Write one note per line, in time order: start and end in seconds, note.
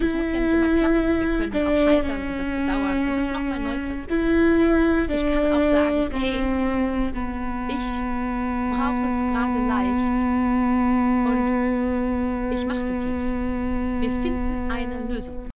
0.00 1.51 E4
1.53 2.03 D4
2.03 4.06 C#4
4.09 5.08 E4
5.08 6.10 D4
6.11 7.12 C4
7.13 15.50 B3